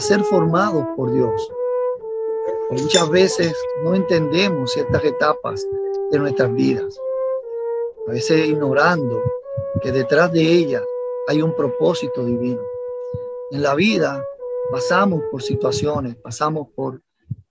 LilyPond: \new Staff \with { instrumentName = "horn" } { \time 4/4 \tempo 4 = 121 gis'4 e'4 a'4 b'4 | a'2. b'4~ | b'2. g'4~ | g'2 c''4 ais'4 |
a'2 b'4 cis''4~ | cis''4 b'2.~ | b'1 | cis''4 b'4. a'8 gis'4 | }